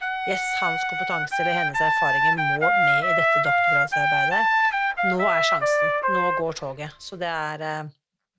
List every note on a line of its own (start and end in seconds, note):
0.00 1.29 F#5
1.30 1.73 G5
1.73 2.37 A5
2.37 2.58 G5
2.60 3.02 F5
3.02 3.44 E5
3.44 3.87 F5
3.91 4.31 G5
4.31 4.72 A5
4.72 4.93 G5
4.96 5.18 F5
5.18 5.60 E5
5.60 6.03 D5
6.03 6.45 C5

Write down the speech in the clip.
yes, hans kompetanse eller hennes erfaringer må med i dette doktorgradsarbeidet. Nå er sjansen. Nå går toget. Så det er eh,